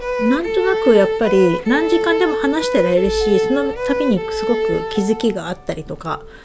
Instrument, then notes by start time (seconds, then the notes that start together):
violin
0.00 B4
0.43 A4
1.22 B4
1.65 A4
2.56 B4
2.96 A4
3.75 B4
4.16 A4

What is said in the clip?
なんとなくやっぱり何時間でも話してられるしその度にすごく気づきがあったりとか